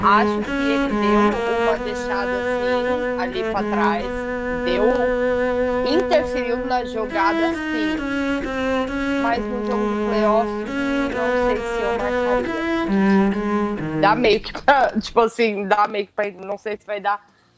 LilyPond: \new Staff \with { instrumentName = "cello" } { \time 4/4 \tempo 4 = 135 gis4 cis'4 gis4 ais4 | b2.~ b8 a8 | gis4 b2.~ | b1 |
e'4 dis'4 cis'4 c'4 | cis'4 gis2. | cis'4 b4 ais4 b4 | e'4 g4 gis4 dis4 | }